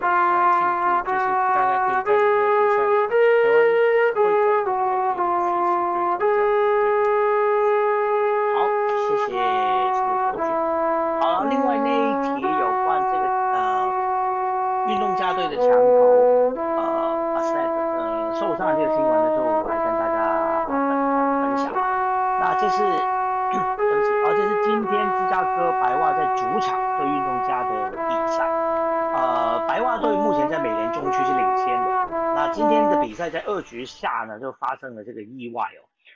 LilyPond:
\new Staff \with { instrumentName = "trombone" } { \time 4/4 \tempo 4 = 58 f'4 fis'4 gis'4 ais'4 | gis'8 fis'8 f'4 gis'2~ | gis'4 fis'4 e'4 cis'4 | fis'2. b4 |
e'2 dis'4 e'4 | cis'4 fis'2 gis'4 | fis'2. e'4~ | e'4 d'8 e'8 fis'4 e'8 d'8 | }